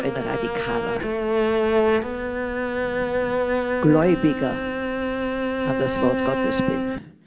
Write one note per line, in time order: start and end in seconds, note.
0.00 1.00 A#3
1.02 2.01 A3
2.01 4.01 B3
4.02 6.98 C4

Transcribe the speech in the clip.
ein radikaler, gläubiger an das Wort Gottes bin,